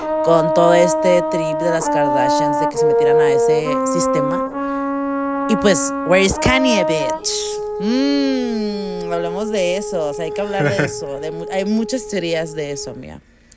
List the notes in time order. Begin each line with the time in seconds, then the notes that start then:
0.00 D#4
1.83 D4
2.72 A#3
3.61 C4
4.50 C#4
6.34 D#4
7.19 G#4